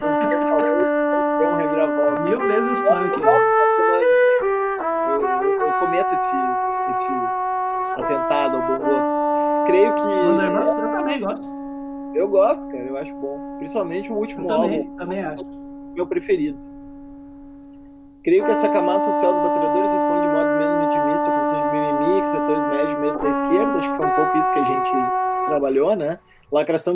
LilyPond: \new Staff \with { instrumentName = "trombone" } { \time 4/4 \tempo 4 = 75 d'2. g'4 | a'4 b'8 g'8 e'8 fis'16 g'16 fis'4~ | fis'2 e'4 d'4~ | d'2 cis'2~ |
cis'1~ | cis'2. d'4~ | d'1~ | d'4 cis'4 fis'2 | }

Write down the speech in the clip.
Eu falei, deu um reviravolta. Mil vezes funk. Eu, eu, eu cometo esse, esse atentado ao bom gosto. Creio que. Los Hermanos, eu também gosto. Eu gosto, cara, eu acho bom. Principalmente o último eu também, álbum. Também acho. Meu preferido. Creio que essa camada social dos batalhadores responde de modos menos intimistas questão de mimimi que os setores médios mesmo da esquerda. Acho que foi um pouco isso que a gente trabalhou, né? Lacração